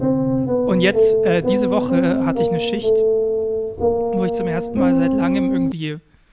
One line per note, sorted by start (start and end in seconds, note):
0.00 0.47 C4
0.47 0.93 B3
0.93 1.41 A3
1.44 1.88 B3
1.88 2.35 C4
2.35 2.82 A#3
2.82 3.77 A3
3.80 4.75 A#3
4.76 5.71 C4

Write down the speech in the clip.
und jetzt, äh, diese Woche hatte ich eine Schicht wo ich zum ersten Mal seit langem irgendwie